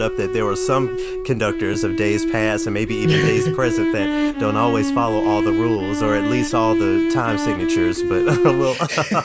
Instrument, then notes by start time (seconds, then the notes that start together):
viola
0.00 F#4
1.46 E4
2.87 F#4
3.61 E4
3.97 D4
4.33 C#4
5.06 E4
5.79 D4
6.50 E4
7.25 D4
7.59 E4
7.95 F4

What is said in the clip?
up that there were some conductors of days past and maybe even days present that don't always follow all the rules or at least all the time signatures. But we'll,